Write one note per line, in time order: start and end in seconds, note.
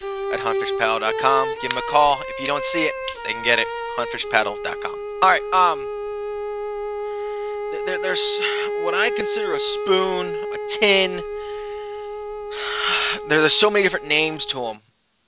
0.00 1.04 G4
1.04 1.56 A4
1.56 2.08 A#4
2.11 3.15 C5
3.15 4.20 A#4
4.21 14.74 G#4